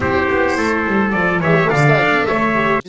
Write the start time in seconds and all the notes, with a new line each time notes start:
0.00 C4 E4 G4 C5
0.30 B3
0.57 A3 A4
0.86 G3
1.11 F3 F4 D5
1.40 E3 G4 C#5 E5
1.69 D3 A4 D5 F5
1.99 D4
2.26 A3 C#5 E5
2.53 G4